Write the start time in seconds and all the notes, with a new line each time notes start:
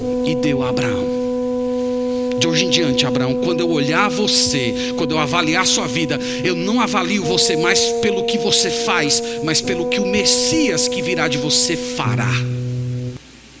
0.00 B3
7.22 A#3
9.63 B3
12.03 B2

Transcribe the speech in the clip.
e deu a Abraão. De hoje em diante, Abraão, quando eu olhar você, quando eu avaliar sua vida, eu não avalio você mais pelo que você faz, mas pelo que o Messias que virá de você fará.